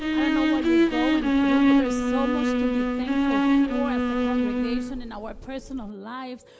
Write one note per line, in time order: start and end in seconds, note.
0.00 0.61 D#4
0.64 0.90 E4
0.90 1.21 D#4
1.22 1.83 C#4
1.83 3.04 B3
3.06 3.67 C#4
3.69 4.90 B3